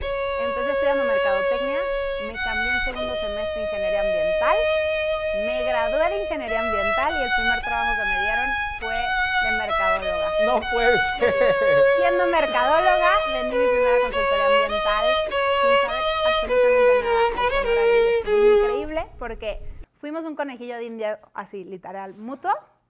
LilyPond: \new Staff \with { instrumentName = "violin" } { \time 4/4 \tempo 4 = 102 cis''1 | fis''4 dis''2.~ | dis''2. e''4 | fis''4 gis''2 fis''4~ |
fis''8 e''8 dis''4 fis''4 cis''4~ | cis''4 dis''2 b'4 | cis''4 dis''4 cis''4 dis''4 | b'4 ais'8 b'16 cis''16 ais'4 gis'4 | }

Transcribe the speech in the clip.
Empecé estudiando mercadotecnia, me cambié en segundo semestre ingeniería ambiental, me gradué de ingeniería ambiental y el primer trabajo que me dieron fue de mercadóloga. No puede ser. Siendo mercadóloga, vendí mi primera consultoría ambiental sin saber absolutamente nada al Sonora Grill. Estuvo increíble porque fuimos un conejillo de India, así literal, mutuo.